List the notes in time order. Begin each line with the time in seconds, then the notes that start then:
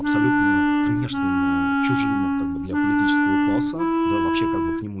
0.00 D4
1.09 C#4
2.69 D4
3.75 E4